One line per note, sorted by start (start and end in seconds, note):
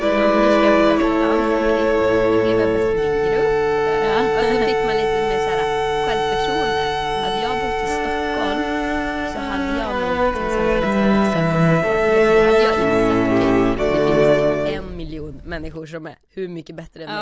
0.00 0.99 G#3
0.00 2.96 E4
0.00 0.99 B4
0.00 0.97 D5
0.97 2.00 A3
0.97 9.85 A4
0.97 2.94 C#5
2.00 2.95 A2
2.95 7.87 D3
2.95 12.78 D4
2.95 10.80 F#5
7.87 9.34 D4
9.35 9.84 C#4
9.84 10.33 B3
9.84 11.82 B4
10.33 10.82 A3
10.80 11.33 G3
10.80 13.75 E5
11.33 11.83 E3
11.82 12.78 A3
11.82 13.28 A4
12.78 13.77 A2
12.78 13.76 C#4
13.28 13.76 G4
13.76 14.76 D3
13.76 14.76 A3
13.76 14.74 F#4
13.76 14.76 D5